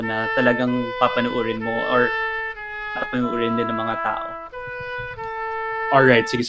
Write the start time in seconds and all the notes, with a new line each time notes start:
0.01 A4
0.66 B4
1.60 A4
2.55 G#4
3.20 E4
4.52 B4
5.16 A4